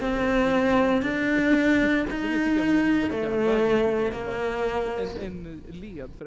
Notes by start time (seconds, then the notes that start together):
0.00 C4
1.02 D4
2.10 D#4
3.10 A3
4.11 A#3